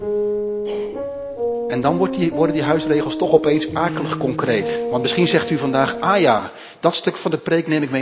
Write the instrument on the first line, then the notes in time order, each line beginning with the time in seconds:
tuba
0.00 G#3
0.94 C#4
1.36 A#3
1.83 C4
2.31 D4
2.76 D#4
3.68 D#3
4.59 A#3